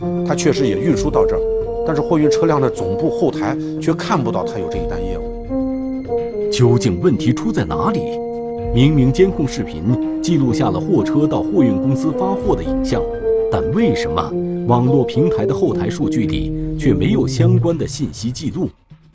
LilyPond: \new Staff \with { instrumentName = "tuba" } { \time 4/4 \tempo 4 = 109 f4 g4 a4 ais4 | a4 ais4 dis4 f4 | ais2 c'4 ais8 gis8 | g8 f8 dis4 ais2~ |
ais2 dis'4 dis4 | dis'4 c'4 b4 c'8 ais8 | a4 ais4 f4 ais8 a8 | g8 f8 dis4. d8 c8 ais,8 | }